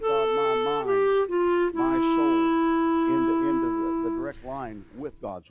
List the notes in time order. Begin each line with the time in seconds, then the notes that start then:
0.00 A4
0.85 G4
1.28 F4
1.73 E4